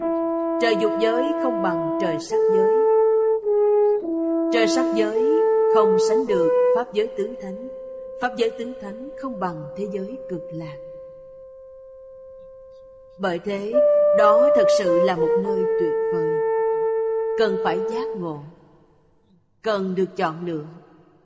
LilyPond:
\new Staff \with { instrumentName = "horn" } { \time 4/4 \tempo 4 = 105 e'1 | a'2 gis'4 e'4~ | e'4 a'2 b'4 | c''1~ |
c''1~ | c''1 | d''2 c''8 ais'8 a'4~ | a'1 | }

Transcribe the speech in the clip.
Trời dục giới không bằng trời sắc giới. Trời sắc giới không sánh được Pháp giới tướng thánh. Pháp giới tướng thánh không bằng thế giới cực lạc. Bởi thế, đó thật sự là một nơi tuyệt vời. Cần phải giác ngộ. Cần được chọn lựa.